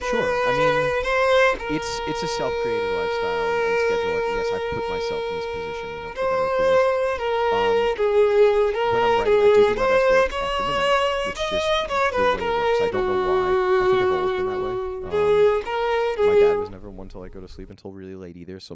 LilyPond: \new Staff \with { instrumentName = "violin" } { \time 4/4 \tempo 4 = 115 b'2 c''4 ais'4~ | ais'1~ | ais'2.~ ais'8. c''16~ | c''4.~ c''16 ais'4. gis'8.~ |
gis'8. ais'4 gis'4 c''4 cis''16~ | cis''4.~ cis''16 dis''4 cis''8 b'8 ais'16~ | ais'8. fis'2.~ fis'16~ | fis'4 gis'4 ais'4 gis'4 | }